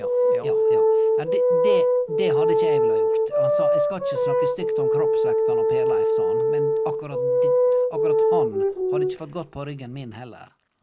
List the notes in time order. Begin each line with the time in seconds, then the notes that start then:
0.00 B4
0.41 A4
1.24 B4
2.07 A4
3.30 D5
3.98 C#5
4.14 B4
4.59 A4
7.11 B4
7.92 A4
8.51 G4
8.76 F#4